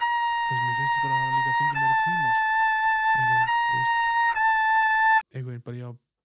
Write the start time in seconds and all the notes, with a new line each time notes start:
0.00 A#5
1.74 A5
3.47 A#5
4.35 A5